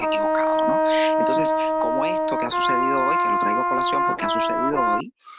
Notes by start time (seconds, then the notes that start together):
0.00 D#4
2.51 F4
4.17 E4
4.75 F4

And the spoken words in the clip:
equivocado, ¿no? Entonces, como esto que ha sucedido hoy, que lo traigo a colación porque ha sucedido hoy,